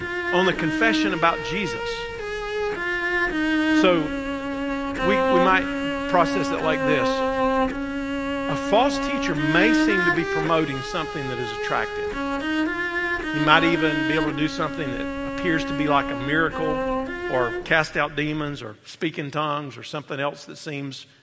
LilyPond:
\new Staff \with { instrumentName = "cello" } { \time 4/4 \tempo 4 = 109 f'4 dis'4 ais'2 | gis'4 f'4 dis'4 cis'4~ | cis'4 c'4 cis'2 | c'2 cis'2~ |
cis'4 dis'4 f'8 g'8 gis'4~ | gis'2 cis'8 dis'8 f'4 | dis'8 cis'8 dis'4 cis'2~ | cis'2 c'4 f'4 | }